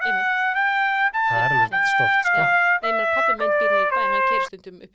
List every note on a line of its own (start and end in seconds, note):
0.00 0.55 F#5
0.55 1.11 G5
1.12 1.68 A5
1.71 2.24 G5
2.24 2.80 F5
2.82 3.38 E5
3.39 3.90 D5
3.90 4.47 C5